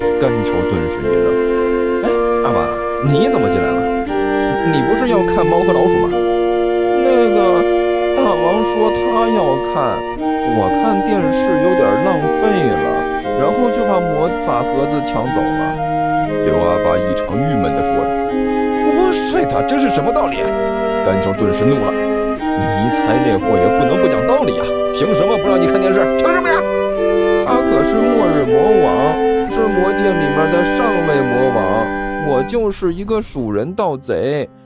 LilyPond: <<
  \new Staff \with { instrumentName = "flute" } { \time 4/4 \tempo 4 = 59 ais'4 c''4 d''4 f''4 | g''4 a''4 f''2 | ais''2 g''4 gis''4 | g''4 f''2 g''8 f''8 |
dis''4 f''4 gis''4 f''4 | e''4 dis''4 g''4 f''8 dis''8 | d''4 e''4 d''4 e''4 | fis''4 g''2. | }
  \new Staff \with { instrumentName = "violin" } { \time 4/4 f'1 | ais'4 a'4 d''2~ | d''2 ais'4 c''4 | g'4 c''4 ais'2 |
c''4 gis'2. | ais'4 gis'4 ais'4 c''4 | d''4. c''8 b'8 a'8 g'4 | a'4 b'2. | }
  \new Staff \with { instrumentName = "viola" } { \time 4/4 d'4 c'4 ais4 c'4 | d'8 e'8 f'2.~ | f'2 dis'2~ | dis'2 d'4 dis'4~ |
dis'4 cis'4 dis'4 cis'4 | ais4 c'4 dis'8 d'8 c'4 | g'2~ g'8 f'8 e'8 d'8 | c'4 d'2. | }
  \new Staff \with { instrumentName = "tuba" } { \time 4/4 ais4 a4 ais4 a4 | g4 f4 ais2~ | ais2 dis'8 d'8 c'4 | ais4 gis4 ais4 dis4 |
gis4 cis'4 c'4 cis'4 | g4 gis4 dis'4 a4 | b4 c'4 g4 c'8 b8 | a4 g2. | }
>>